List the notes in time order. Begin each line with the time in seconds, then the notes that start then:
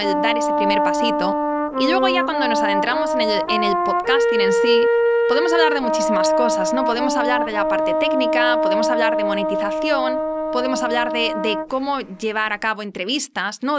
0.00 D4
1.72 C4
2.29 D4
2.90 D#4
3.46 F4
4.04 A#4
5.81 D#4
6.96 D4
7.50 D#4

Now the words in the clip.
El dar ese primer pasito. Y luego ya cuando nos adentramos en el, en el podcasting en sí, podemos hablar de muchísimas cosas, ¿no? Podemos hablar de la parte técnica, podemos hablar de monetización, podemos hablar de, cómo llevar a cabo entrevistas, ¿no?